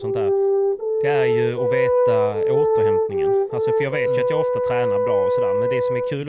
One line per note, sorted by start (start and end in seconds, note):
0.00 0.78 G4
0.79 1.54 A4
1.54 2.32 B4
2.32 3.09 A4
3.09 3.48 G4
3.49 3.88 A4
3.89 6.18 B4